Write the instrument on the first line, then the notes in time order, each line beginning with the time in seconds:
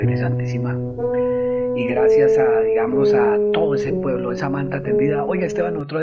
tuba
0.01 B2
0.97 B3
1.94 A3
2.89 G#3
3.89 F#3
4.83 G#3